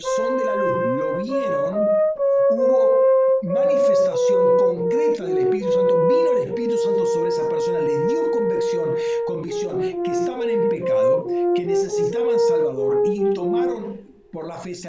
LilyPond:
\new Staff \with { instrumentName = "horn" } { \time 4/4 \tempo 4 = 139 c''2. cis''4 | dis''4 cis''4 c''2 | cis''4. b'4. ais'4 | fis'4 b'2 ais'4~ |
ais'1~ | ais'2 gis'8 fis'8 f'4 | ais'4 c''4 f'4 g'8 gis'8 | ais'4. gis'4 g'8 f'4 | }